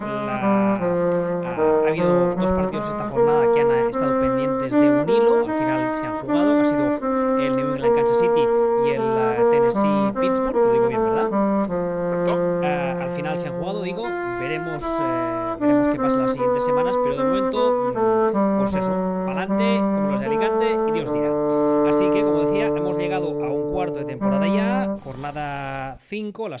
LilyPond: \new Staff \with { instrumentName = "bassoon" } { \time 4/4 \tempo 4 = 77 gis8 g8 f4 dis8 f8 fis8 gis8 | ais4 c'4 d'8 ais8 dis'4 | d'4 c'4 ais4. a8 | ais8 g8 c'8 ais8 a8 g8 f4~ |
f2 f'4 e'4 | d'8 c'8 b4 c'8 b8 a8 g8 | fis4 g4 a4 d4~ | d2. g4 | }